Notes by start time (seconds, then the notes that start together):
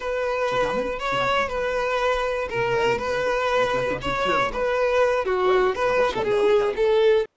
0.00 B4
0.99 C#5
1.48 B4
2.49 A#4
2.98 B4
4.01 C#5
4.52 B4
5.25 F#4
5.75 B4
6.14 A4
6.24 G#4
6.76 A4